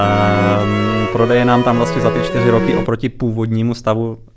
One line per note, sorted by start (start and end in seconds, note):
0.00 0.60 F#3
0.00 0.57 C#4
0.00 0.30 A#4
0.00 0.56 F#5
0.32 0.59 B4
0.56 1.16 A#3
0.56 1.71 F#4
0.56 1.16 C#5
0.56 1.13 E5
1.16 1.73 B3
1.16 2.31 B4
1.16 1.72 D#5
1.71 2.30 E3
1.71 2.28 G#4
1.71 2.86 C#5
2.28 2.86 F#3
2.28 2.57 F#4
2.28 2.86 A#4
2.58 2.86 E4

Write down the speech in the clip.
Um, prodeje nám tam vlastně za ty čtyři roky oproti původnímu stavu